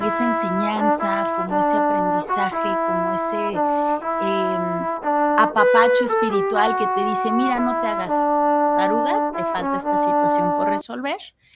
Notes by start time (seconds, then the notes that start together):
0.00 E4
0.78 D4
0.99 E4
1.49 D4
2.28 F#4
2.52 E4
3.53 D4
4.01 E4
5.03 D4
5.56 B4
6.08 A4
6.30 G4
6.54 F#4
7.57 E4
8.07 D4
9.33 E4
9.59 C#4
9.83 D4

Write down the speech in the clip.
esa enseñanza, como ese aprendizaje, como ese em, apapacho espiritual que te dice, mira, no te hagas taruga, te falta esta situación por resolver